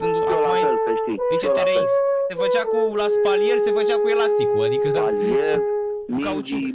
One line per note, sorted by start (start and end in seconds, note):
0.00 1.15 A4
1.17 1.42 B4
1.42 2.30 C#5
2.35 2.64 B4
2.64 2.92 A4
2.92 6.11 G#4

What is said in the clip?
Eu la fel, să știi. Uite Eu la fel. TRX. Se făcea cu, la spalier, se făcea cu elasticul, adică... Palier, mingii Cauciuc.